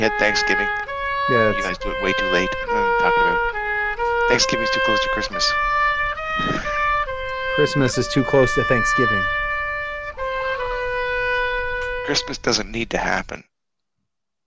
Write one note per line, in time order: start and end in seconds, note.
0.00 0.87 G#4
0.87 1.75 C#5
1.80 2.66 C5
2.66 3.53 A#4
3.53 3.97 G#4
3.97 4.39 A#4
4.39 5.27 C5
5.32 6.16 D5
6.16 6.60 D#5
6.63 7.06 D5
7.06 7.92 C5
7.92 10.12 D5
10.17 10.58 C5
10.58 12.34 B4